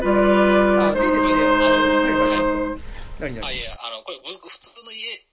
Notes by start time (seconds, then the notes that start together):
0.00 G3 F4 B4
0.06 D5
0.93 G#3 D#4 C5